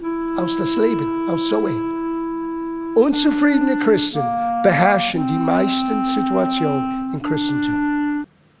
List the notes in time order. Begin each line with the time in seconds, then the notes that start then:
0.00 E4
3.08 D4
4.11 A#3
5.12 C4
7.21 D4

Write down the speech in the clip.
aus das Leben, aus Zoe. Unzufriedene Christen beherrschen die meisten Situationen im Christentum.